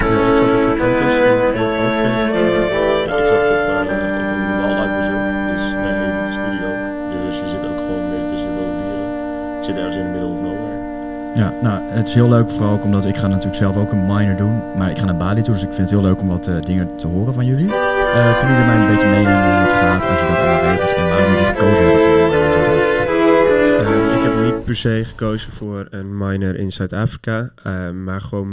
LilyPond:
<<
  \new Staff \with { instrumentName = "clarinet" } { \time 4/4 \tempo 4 = 78 a'4 b'4 cis''4 d''4 | f''4 g''2.~ | g''4 f''2.~ | f''1~ |
f''1~ | f''2. g''4~ | g''4 f''4 e''4 d''4 | c''4 b'2 a'4 | }
  \new Staff \with { instrumentName = "violin" } { \time 4/4 e'2. f'8 g'8 | a'4 ais'2.~ | ais'1~ | ais'1~ |
ais'1~ | ais'2. d''4 | c''4. b'8 c''4 b'4 | a'2 gis'4 e'4 | }
  \new Staff \with { instrumentName = "cello" } { \time 4/4 cis'4 b4 a2 | d'1~ | d'1~ | d'1~ |
d'1~ | d'2. g'8 f'8 | dis'4 f'4 g'4. f'8 | e'4 f'4 e'8 d'8 cis'4 | }
  \new Staff \with { instrumentName = "bassoon" } { \time 4/4 a4 gis4 a4 f8 e8 | d4 g2.~ | g4 ais2.~ | ais1~ |
ais1~ | ais2. b4 | c'4 d'4 e'8 f'8 g'8 g8 | a4 d4 e4 a,4 | }
>>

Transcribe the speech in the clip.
Ja, ik zat op de campus in Port Alfred. En... Ja, ik zat op, uh, op een wildlife reserve. Dus nou ja, je doet de studie ook. Dus je zit ook gewoon midden tussen de wilde dieren. Ik zit ergens in de middle of nowhere. Ja, nou, het is heel leuk, vooral ook omdat ik ga natuurlijk zelf ook een minor doen. Maar ik ga naar Bali toe, dus ik vind het heel leuk om wat uh, dingen te horen van jullie. kunnen jullie mij een beetje meenemen hoe het gaat als je dat allemaal regelt... en waarom jullie gekozen hebben voor een minor in Zuid-Afrika? Um, ik heb niet per se gekozen voor een minor in Zuid-Afrika, um, maar gewoon